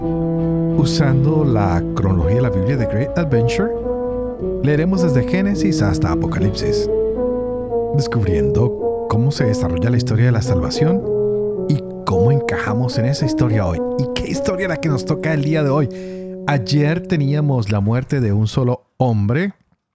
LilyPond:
\new Staff \with { instrumentName = "tuba" } { \time 4/4 \tempo 4 = 109 e1 | b4 cis'4 ais4 b4 | fis4 b4 dis4 e8 fis8 | gis8 a8 b4 ais4 gis4 |
ais4 b4 b,4 b8 ais8 | gis4 fis4 ais4 b8 cis'8 | dis'8 cis'8 b4 cis'4 fis4~ | fis1 | }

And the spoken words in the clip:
Usando la cronología de la Biblia de Great Adventure, leeremos desde Génesis hasta Apocalipsis, descubriendo cómo se desarrolla la historia de la salvación cómo encajamos en esa historia hoy. ¿Y qué historia la que nos toca el día de hoy? Ayer teníamos la muerte de un solo hombre